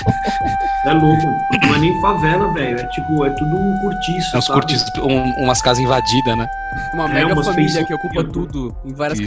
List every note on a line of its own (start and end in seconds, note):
0.00 1.71 G5
1.71 2.57 A5
2.59 5.14 F#5
5.14 5.57 G5
5.57 6.42 A5
6.42 8.14 G5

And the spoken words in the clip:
É louco. Não é nem favela, velho. É tipo, é tudo um cortiço. Tem uns curtis, um- umas casas invadidas, né? Uma É, mega umas família pensão- que ocupa tudo, em várias Isso.